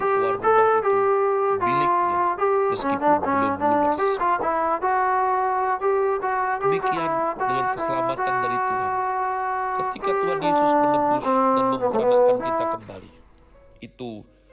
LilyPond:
\new Staff \with { instrumentName = "trombone" } { \time 4/4 \tempo 4 = 150 g'4 a'4 g'2 | f'2 g'4 cis'8 d'8 | cis'4 d'4 g'8 f'8 e'4 | fis'2~ fis'8 g'4 fis'8~ |
fis'8 g'8 fis'8 e'4 fis'4 e'8~ | e'8 fis'2.~ fis'8~ | fis'4 g'4 d'2 | c'4. b16 a16 b4 e'4 | }